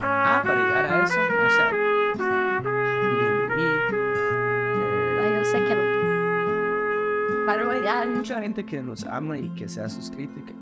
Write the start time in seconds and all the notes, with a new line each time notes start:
0.01 C#4
0.44 F#4
0.89 F4
1.09 B4
1.29 A#4
1.72 G#4
2.19 F#4
2.64 G#4
3.48 A#4
3.92 G#4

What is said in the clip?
Ah, para llegar a eso. O sea... Y, eh, Ah, Yo sé que lo. Pero hay hay mucha gente que nos ama y que se ha suscrito y que